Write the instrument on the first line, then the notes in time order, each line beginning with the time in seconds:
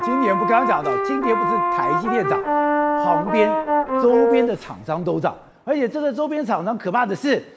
trombone
0.00 F4
0.82 G4
1.22 F4
2.05 F#4
2.23 G4
2.44 D4
3.28 D#4
3.66 D4
3.87 C4
4.08 A#3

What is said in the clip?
今年不刚刚讲到，今年不是台积电涨，旁边。周边的厂商都涨，而且这个周边厂商可怕的是，